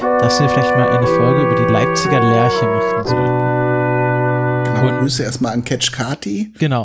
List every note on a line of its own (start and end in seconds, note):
0.00 1.02 B3
0.00 1.02 F#4
0.00 2.05 B4
0.00 1.01 D5
1.01 2.03 E3
1.01 2.04 G4
1.01 3.05 C#5
2.03 3.05 F#3
2.03 2.54 F#4
2.03 3.07 A#4
2.54 3.04 E4
3.06 5.11 B2
3.06 5.10 D4
3.06 5.11 F#4
3.06 5.10 B4